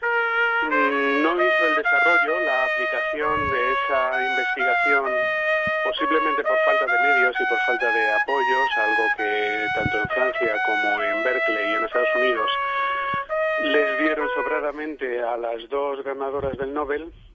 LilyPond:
\new Staff \with { instrumentName = "trumpet" } { \time 4/4 \tempo 4 = 131 ais'4. c''8 cis''4 dis''4 | f''4 dis''2 cis''4~ | cis''4 fis''4 f''4 dis''4~ | dis''4 cis''4 dis''4 f''4 |
fis''4 gis''4 ais''4 gis''4 | fis''2 dis''8 e''8 fis''4 | e''2 dis''4 cis''4~ | cis''4 dis''2 b'4 | }